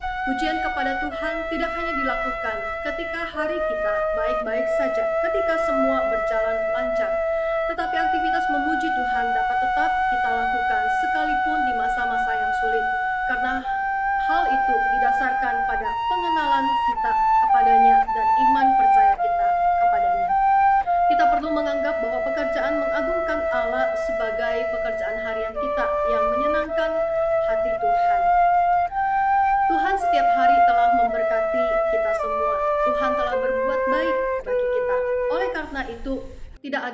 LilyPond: \new Staff \with { instrumentName = "flute" } { \time 4/4 \tempo 4 = 54 fis''4 e''2 dis''4 | e''2. fis''4~ | fis''1~ | fis''16 g''2 ais''4 a''8 g''16~ |
g''16 a''8 g''8 f''4 g''8 f''8 e''8.~ | e''2. d''4 | e''4 f''4 g''4 f''4 | e''4 d''4 c''4 b'4 | }